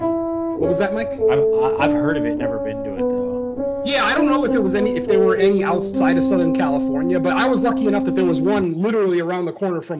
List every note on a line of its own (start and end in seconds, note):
0.00 0.59 E4
0.62 1.18 C#4
1.18 1.77 A3
1.78 2.38 D4
2.39 2.96 C#4
2.96 3.56 B3
3.56 4.15 C#4
4.15 4.44 D4
4.47 4.77 C4
4.77 5.06 B3
5.07 5.36 A3
5.36 5.93 G3
5.93 8.60 C4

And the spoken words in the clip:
What was that, Mike? I've I've heard of it, never been to it though. Yeah, I don't know if it was any if there were any outside of Southern California, but I was lucky enough that there was one literally around the corner from